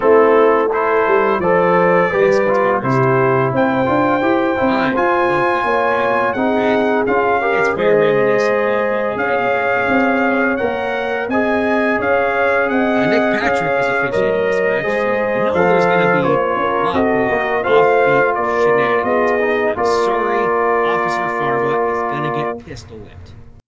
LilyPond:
<<
  \new Staff \with { instrumentName = "trumpet" } { \time 4/4 \tempo 4 = 85 a'4 c''4 d''2 | c''4 g''2 gis''4~ | gis''4 fis''4 f''4 dis''4~ | dis''4 f''2 fis''4 |
gis''4 f''4 fis''4 f''4 | dis''2 f''4 cis''4 | dis''4 f''4 d''4 dis''4 | d''1 | }
  \new Staff \with { instrumentName = "horn" } { \time 4/4 e'4 a'4 c''4 b'4 | g'4 c''2. | cis''4 gis'4. ais'8 c''4~ | c''4 cis''2. |
dis''4 cis''4 dis''4 cis''4~ | cis''4 c''2~ c''8 ais'8 | a'8 ais'8 c''4 ais'4 gis'4 | ais'1 | }
  \new Staff \with { instrumentName = "trombone" } { \time 4/4 c'4 e'4 a'4 g'8 f'8 | e'4. f'8 g'8 e'8 f'4~ | f'4 dis'4 f'8 g'8 gis'4~ | gis'2. ais'4 |
gis'1 | ais'4 gis'4 a'4 f'4 | fis'4 f'2~ f'8 dis'8 | f'1 | }
  \new Staff \with { instrumentName = "tuba" } { \time 4/4 a4. g8 f4 g4 | c4 c'8 d'8 e'8 c'8 f'4 | ais4 c'4 cis'4 gis4~ | gis4 cis'4 c'4 ais4 |
c'4 cis'4 c'4 cis'4 | fis4 gis4 f4 ais8 cis'8 | c'8 ais8 a4 ais4 b4 | ais1 | }
>>